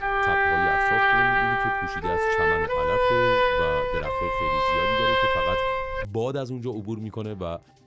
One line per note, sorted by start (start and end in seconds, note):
0.00 2.02 G4
2.02 2.68 A4
2.68 4.03 B4
4.04 6.05 C5